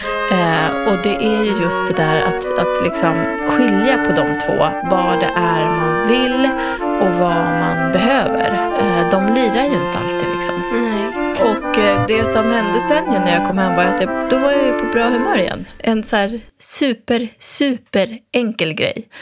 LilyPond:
<<
  \new Staff \with { instrumentName = "flute" } { \time 4/4 \tempo 4 = 124 dis''4 f''2 cis''4 | fis''4 d''4 e''4 fis''4~ | fis''4. g''4. a''4 | g''2 f''2 |
e''4 f''4 g''2 | a''1 | g''8 f''8 e''4 a''4 g''4 | f''4 e''4 d''4 c''4 | }
  \new Staff \with { instrumentName = "oboe" } { \time 4/4 c''4 cis''4. b'8 ais'4 | cis''4 b'4 a'2~ | a'2 c''4. d''8~ | d''4 c''8 ais'8 a'4 g'4~ |
g'4 a'4 d''4 c''4~ | c''2. f''8 e''8 | d''4 c''2 b'4 | a'4 g'8 c''8 a'2 | }
  \new Staff \with { instrumentName = "clarinet" } { \time 4/4 gis'2. fis'4~ | fis'2 e'4 d'4~ | d'2 e'4 f'4~ | f'4 e'4 f'4 d'4 |
c'4. f'4. e'4 | f'2~ f'8 g'8 f'8 e'8 | d'4 g'4 f'8 e'8 d'4 | c'8 d'8 e'4 f'4 e'4 | }
  \new Staff \with { instrumentName = "bassoon" } { \time 4/4 gis4 cis'4 cis4 fis4 | ais4 b4 cis'4 d'4 | d4 d'4 c'8 ais8 a4 | ais4 c'4 d'4 b4 |
c'4 a4 ais4 c'4 | f2 f'8 e'8 d'8 c'8 | b4 c'4 f4 g4 | a8 b8 c'4 d'4 a4 | }
>>